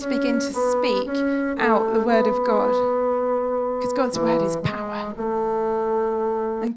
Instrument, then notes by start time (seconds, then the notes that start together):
bassoon
0.00 C#4
0.53 B3
1.05 C#4
1.57 A3
2.07 B3
4.12 E3
4.62 G#3
5.17 A3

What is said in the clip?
to begin to speak out the word of God? Because God's word is power. And